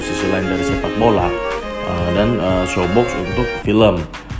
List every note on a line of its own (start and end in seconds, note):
0.00 0.40 C4
0.00 0.40 D#4
0.00 1.22 G#4
0.00 0.40 G#5
0.40 0.81 C#4
0.40 0.82 C#4
0.40 0.81 F5
0.81 1.22 C4
0.81 1.18 D#4
0.81 1.20 D#5
1.18 1.62 A#3
1.18 1.38 F4
1.18 1.62 A#4
1.18 1.58 C#5
1.43 1.62 G4
1.58 2.42 G#3
1.58 3.23 G#4
1.58 2.40 C5
1.58 2.39 D#5
2.40 2.83 C#4
2.40 3.61 C#5
2.40 3.24 F5
2.84 3.23 C4
3.23 3.62 A#3
3.23 3.62 A#4
3.23 3.62 G5